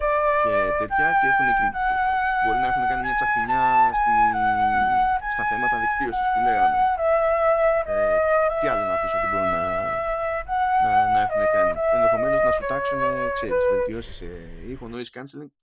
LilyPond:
\new Staff \with { instrumentName = "flute" } { \time 4/4 \tempo 4 = 138 d''2 g''2 | fis''2. gis''4 | a''4 gis''4 fis''2 | gis''2 fis''2 |
e''2 dis''4. e''8~ | e''1 | fis''2 dis''4 e''4 | dis''4 cis''2 b'4 | }